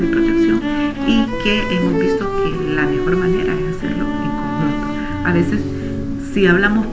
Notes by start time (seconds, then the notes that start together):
0.00 E4
0.61 D4
0.96 C#4
1.27 B4
1.91 A4
2.20 G4
2.53 F#4
3.80 D4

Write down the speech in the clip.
de protección y que hemos visto que la mejor manera es hacerlo en conjunto. A veces si hablamos